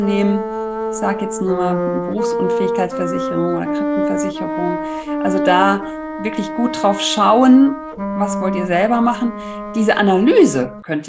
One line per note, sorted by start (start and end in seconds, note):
0.00 1.43 A3
1.46 2.16 F3
2.16 2.88 A#3
2.88 3.60 C4
3.63 4.33 D4
4.33 5.05 D#4
5.05 5.77 D4
5.79 7.96 D#4
7.96 8.68 G3
8.69 10.82 G#3